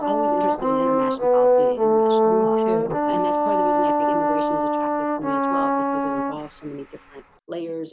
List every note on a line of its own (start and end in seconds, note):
0.00 0.58 D4
0.60 1.17 C4
1.17 1.75 B3
1.75 2.90 A3
2.91 5.21 D4
5.21 6.36 C#4